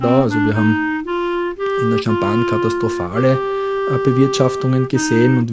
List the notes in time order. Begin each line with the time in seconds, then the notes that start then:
0.00 C4
0.28 D4
0.52 D#4
1.04 F4
1.56 G4
2.05 F4
3.13 G4
4.91 D#4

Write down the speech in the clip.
da. Also wir haben in der Champagne katastrophale Bewirtschaftungen gesehen und